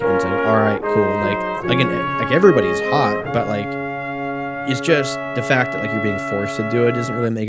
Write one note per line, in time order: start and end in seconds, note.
0.00 0.80 A#3
0.00 0.81 C#4
0.00 0.42 F4
0.00 0.81 A#4
0.42 0.79 G4
0.79 1.21 G#3
0.79 1.62 D#4
0.79 7.27 G#4
0.79 1.61 C5
1.21 1.62 F#3
1.61 2.02 F3
1.61 2.83 C#4
1.61 2.42 C#5
2.02 2.41 C#3
2.41 3.22 G#3
2.41 3.23 D#5
2.83 3.23 C4
3.24 7.27 C#3
3.24 7.27 C#4
3.24 4.86 F5
4.86 7.27 E5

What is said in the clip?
And it's like, all right, cool. And like again, like everybody's hot, but like it's just the fact that like you're being forced to do it doesn't really make